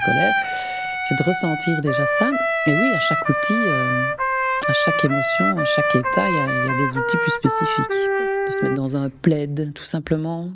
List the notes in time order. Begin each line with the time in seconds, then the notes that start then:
0.00 G5
0.44 F#5
1.85 D5
2.31 E5
3.24 D5
4.18 C5
4.62 D5
5.09 E5
5.56 D5
6.03 C5
6.47 D5
6.68 C5
6.95 A#4
7.44 A4
7.89 G4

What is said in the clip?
colère, c'est de ressentir déjà ça. Et oui, à chaque outil, euh, à chaque émotion, à chaque état, il y, a, des outils plus spécifiques. De se mettre dans un plaid, tout simplement.